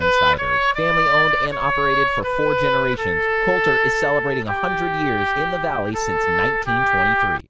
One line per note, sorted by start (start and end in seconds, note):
0.00 0.36 B4
0.37 0.74 C#5
0.74 1.48 D5
1.50 2.23 C#5
2.23 2.97 B4
2.97 4.45 A4
4.46 5.93 G4
5.93 6.65 A4
6.65 7.39 G4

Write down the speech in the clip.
Insiders. Family owned and operated for four generations, Coulter is celebrating 100 years in the Valley since 1923.